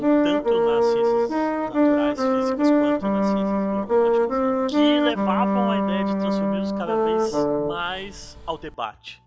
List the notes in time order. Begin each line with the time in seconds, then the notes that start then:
0.00 D4
0.43 A#3
1.29 D#4
1.72 D4
2.16 C4
2.57 D4
3.01 G3
3.88 A#3
4.28 C4
4.71 D4
5.14 G3
6.85 A3
7.31 D3